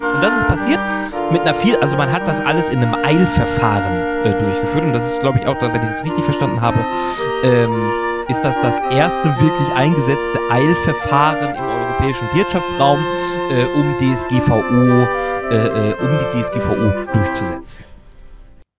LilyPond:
<<
  \new Staff \with { instrumentName = "flute" } { \time 4/4 \tempo 4 = 109 ais'2 f''4 g''4~ | g''4 f''2.~ | f''2 g''4 ais''4 | a''4 ais''2 g''4~ |
g''4 a''4 ais''2 | f''4 g''4 a''2~ | a''2. g''8 f''8 | e''4 d''2 c''4 | }
  \new Staff \with { instrumentName = "oboe" } { \time 4/4 f'4 g'4 ais'2~ | ais'1~ | ais'1 | dis''2 d''4 ais'4 |
dis''2 d''2~ | d''4 c''2.~ | c''2 d''2~ | d''8 c''4. b'4 g'4 | }
  \new Staff \with { instrumentName = "clarinet" } { \time 4/4 d'4. dis'8 f'2 | dis'4 d'2.~ | d'2 dis'4 f'4 | dis'8 f'8 g'4 f'4 dis'8 f'8 |
g'4 f'2. | ais'4 g'4 f'2~ | f'2. g'4~ | g'4 a'4 g'8. f'16 e'4 | }
  \new Staff \with { instrumentName = "bassoon" } { \time 4/4 ais8 a8 g4 d4 dis8 f8 | g8 dis8 ais2.~ | ais2 dis'4 d'4 | c'4 ais2 dis'8 d'8 |
c'4 f4 ais2 | d'4 e'4 f'4 f4~ | f4 f'8 e'8 d'8 c'8 b4 | c'4 f4 g4 c4 | }
>>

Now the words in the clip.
Und das ist passiert mit einer viel, also man hat das alles in einem Eilverfahren äh, durchgeführt und das ist, glaube ich, auch, wenn ich das richtig verstanden habe, ähm, ist das das erste wirklich eingesetzte Eilverfahren im europäischen Wirtschaftsraum, äh, um DSGVO, äh, äh, um die DSGVO durchzusetzen.